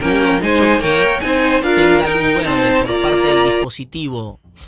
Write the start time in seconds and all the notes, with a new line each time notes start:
0.00 A#3 C#4 A#4 G5
0.40 G#3 D#4 C5 G#5
0.78 A#3 A#4 C#5 G5
1.20 C4 D#4 G#5
1.26 C5
1.62 D4 F4 A#4 F5
2.03 D#4 G5
2.44 C4 C5 A5
2.85 A#3 F4 D5 A#5